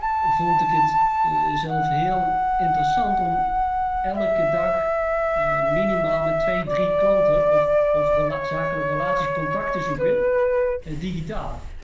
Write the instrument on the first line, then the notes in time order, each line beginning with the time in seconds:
flute
0.00 A5
1.65 F#5
4.15 E5
6.66 D5
8.30 C#5
9.97 B4